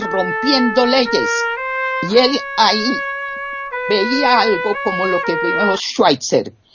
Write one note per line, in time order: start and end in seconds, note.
0.00 1.05 A4
1.05 1.56 A#4
1.56 2.09 C5
2.14 3.71 C#5
3.71 4.74 B4
4.74 5.23 C#5
5.23 5.76 A#4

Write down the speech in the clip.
rompiendo leyes. Y él ahí veía algo como lo que vio Schweitzer,